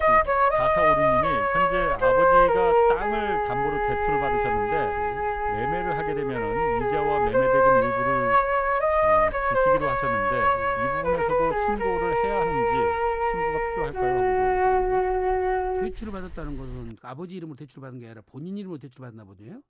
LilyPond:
\new Staff \with { instrumentName = "flute" } { \time 4/4 \tempo 4 = 121 dis''8 cis''8 dis''4. cis''4. | c''4 ais'4 gis'2~ | gis'1~ | gis'8. ais'4 gis'4 c''4 cis''16~ |
cis''4.~ cis''16 dis''4 cis''8 c''8 cis''16~ | cis''2~ cis''16 b'16 ais'16 b'8 gis'8 ais'16~ | ais'1 | fis'1 | }